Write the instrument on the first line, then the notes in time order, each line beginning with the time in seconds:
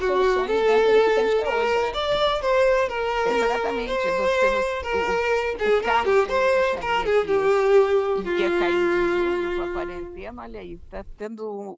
violin
0.00 F#4
0.47 A4
1.44 A#4
1.93 D5
2.41 C5
2.88 A#4
3.86 C5
4.82 A#4
5.59 G#4
5.82 A#4
6.05 G4
6.28 C5
6.81 A#4
7.05 G#4
7.27 G4
8.23 F4